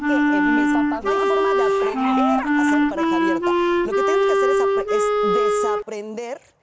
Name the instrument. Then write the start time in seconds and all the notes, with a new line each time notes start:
clarinet
0.00 D4
1.03 G4
1.93 C4
2.43 D4
2.94 E4
3.40 F4
3.88 G4
4.85 G#4